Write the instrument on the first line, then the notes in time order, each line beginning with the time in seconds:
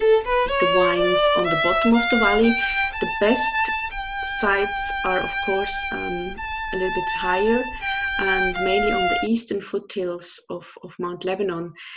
violin
0.00 A4
0.24 B4
0.48 C#5
0.95 D5
1.44 E5
1.93 F5
2.43 G5
2.92 A5
3.90 G5
6.37 A5
7.80 G5
8.54 F5